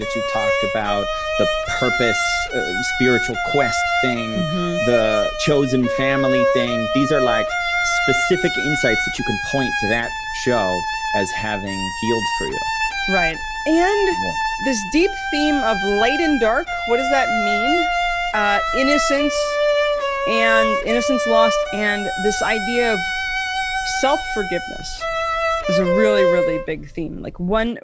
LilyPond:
\new Staff \with { instrumentName = "violin" } { \time 4/4 \tempo 4 = 72 cis''4 dis''4 f''4 fis''4 | f''4 dis''2 cis''4 | dis''4 f''4 fis''4 gis''4 | a''2 ais''4 a''8 g''8 |
a''2 g''2 | f''2 e''4 d''4 | cis''4 d''4 fis''2~ | fis''2 e''8. d''16 c''4 | }